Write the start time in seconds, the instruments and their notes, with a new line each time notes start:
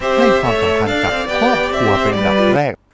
0.00 cello C4, viola G4, violin C5 E5
0.43 cello A3, viola A4, violin C#5
0.85 cello D4, violin D5 F5
1.10 cello C4
1.27 cello B3, viola G4, violin G5
1.71 cello C4, violin E5
1.92 violin C5
2.12 cello G3, violin B4 D5
2.37 viola F4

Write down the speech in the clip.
ให้ความสำคัญกับครอบครัวเป็นอันดับแรก